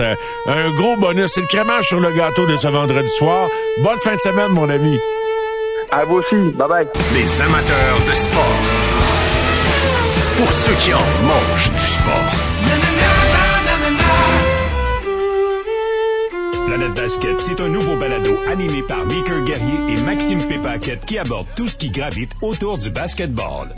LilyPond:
\new Staff \with { instrumentName = "violin" } { \time 4/4 \tempo 4 = 92 ais'2 cis''4 b'4 | a'2 b'4 a'4~ | a'4 b'4 a'2~ | a'1 |
d''2 e''4 d''4~ | d''4. c''4 b'8 g'4 | a'4 f'4 fis'4 g'4~ | g'4 fis'4 d'2 | }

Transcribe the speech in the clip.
Euh, un gros bonus. C'est le crémage sur le gâteau de ce vendredi soir. Bonne fin de semaine, mon ami. À vous aussi. Bye bye. Les amateurs de sport. Pour ceux qui en mangent du sport. Planète Basket, c'est un nouveau balado animé par Meeker Guerrier et Maxime Pépaquette qui aborde tout ce qui gravite autour du basketball.